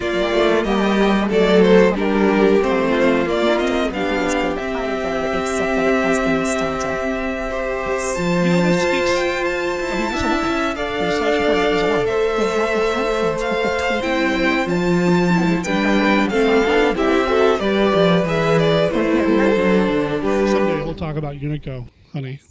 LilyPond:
<<
  \new Staff \with { instrumentName = "violin" } { \time 4/4 \tempo 4 = 92 d''4 dis''4 d''8 c''8 ais'4 | c''4 d''8 dis''8 f''4 e''4~ | e''1~ | e''8 a''4. g''8 a''4.~ |
a''8 f''2 e''4.~ | e''8 f''4 g''4 a''4. | g''4 f''4 e''4 d''4 | e''8 d''8 c''2 b'4 | }
  \new Staff \with { instrumentName = "violin" } { \time 4/4 f'4 g'4 a'4 g'4~ | g'8 f'4. g'2~ | g'2.~ g'8 c''8~ | c''2.~ c''8 e''8~ |
e''8 d''2 c''4.~ | c''1 | b'4 a'4 g'8 a'8 b'4~ | b'4. a'4. g'4 | }
  \new Staff \with { instrumentName = "viola" } { \time 4/4 ais2 a4 d'4 | c'4 ais8 c'8 d'4 c'4~ | c'2.~ c'8 g'8~ | g'8 f'2. e'8~ |
e'8 a'2.~ a'8~ | a'4. e'4 f'4 e'8 | d'4 c'8 d'8 e'8 fis'8 g'4 | gis'4 e'4 d'2 | }
  \new Staff \with { instrumentName = "cello" } { \time 4/4 ais8 a8 g4 fis4 g4 | a4 ais4 b4 c'4~ | c'1~ | c'8 f4 f'4. e'8 d'8 |
cis'8 d'2 a4.~ | a4. c'4 f4. | g4 a8 b8 c'4 g8 f8 | e4 a8 g8 fis8 d8 g4 | }
>>